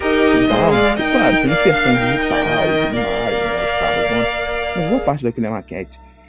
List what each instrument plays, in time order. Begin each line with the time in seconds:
0.00 cello D#4, viola G4, violin A#4 D#5
0.48 cello G#3, viola G#4, violin C5
0.71 violin D5 F5
0.95 cello D#4, viola A#4, violin D#5 G5
1.47 cello A#3, violin D5 F5
1.70 cello D4, violin F5
1.94 cello D#4, violin G5
2.21 violin D#5
2.32 violin D5
2.45 cello D#3, violin D#5
2.92 cello A#3, violin D5 F5
4.84 viola G#4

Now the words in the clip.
te dá um... Claro, tem inserção digital e tudo mais, né, os carros vão... Mas boa parte daquilo é maquete.